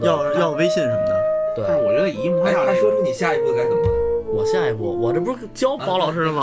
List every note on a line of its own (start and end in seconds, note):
0.00 0.52 D5
0.52 1.58 D#5
1.61 2.14 D5
2.15 3.18 C5
3.18 4.25 A#4
4.25 4.78 A4
4.79 5.32 F4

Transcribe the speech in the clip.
要要微信什么的，对但是我觉得以樱木花哎，道这个，他说出你下一步该怎么办？我下一步，我这不是教包老师了吗？